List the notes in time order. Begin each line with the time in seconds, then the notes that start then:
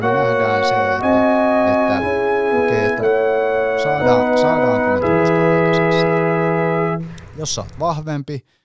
0.00 A#3 F#4 C#5 F#5
1.00 C4 D#5 G#5
1.96 E4 G#4
2.02 C#4
2.51 B3
2.98 A3 C#5 F#5
3.99 B3 D#4 B4
4.99 E3 G#4 E5